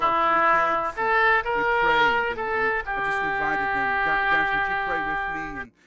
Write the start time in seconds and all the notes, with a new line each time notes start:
0.00 E4
0.96 A4
1.44 A#4
2.36 A4
2.85 G4